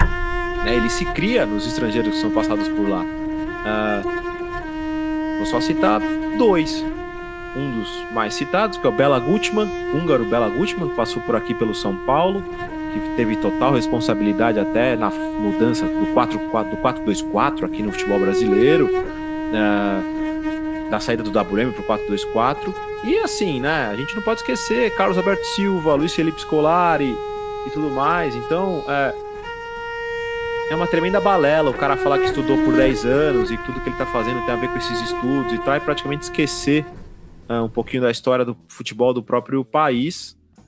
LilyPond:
\new Staff \with { instrumentName = "cello" } { \time 4/4 \tempo 4 = 52 f'4 dis'2 f'4 | dis'2 f'2~ | f'2. dis'4~ | dis'2.~ dis'8 fis'8~ |
fis'8 dis'2 gis'4.~ | gis'8 ais'2 gis'4.~ | gis'4. ais'2 fis'8 | dis'8 gis'16 fis'16 f'2. | }